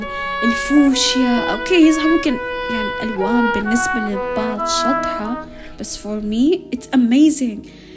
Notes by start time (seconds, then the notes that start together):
0.00 C#5
0.92 B4
1.81 C#5
2.27 B4
3.19 A#4
3.64 F#4
4.12 B3
4.56 E4
5.22 D#4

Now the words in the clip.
الفوشيا. okay صح ممكن يعني ألوان بالنسبة للبعض شطحة بس for me it's amazing.